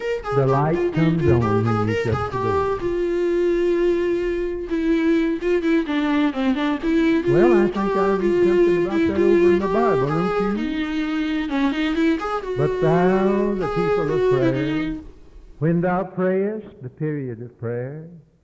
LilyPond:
\new Staff \with { instrumentName = "viola" } { \time 4/4 \tempo 4 = 128 ais'8 gis'8 g'8 f'8 dis'8 f'8 g'8 gis'8 | ais'8 gis'8 g'4 f'2~ | f'2 e'4. f'8 | e'8 d'4 c'8 d'8 e'4 f'8~ |
f'8 g'4 f'4. e'8 f'8~ | f'8 g'4 gis'4 dis'4.~ | dis'8 cis'8 dis'8 e'8 gis'8 fis'4.~ | fis'4 gis'4 fis'8. e'16 dis'4 | }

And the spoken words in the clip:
The light comes on when you shut the door. Well, I think I read something about that over in my Bible, don't you? But thou, the people of prayer, when thou prayest, the period of prayer,